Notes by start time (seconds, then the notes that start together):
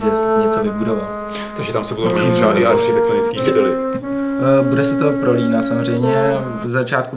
0.00 A3
0.65 G#3
2.02 F3
2.66 A#3
3.35 C4
4.00 C#4
6.00 A3
6.33 G#3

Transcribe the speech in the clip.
že něco vybudoval. Takže tam se budou měnit třeba i architektonický styly. Eh, bude se to prolínat samozřejmě, v začátku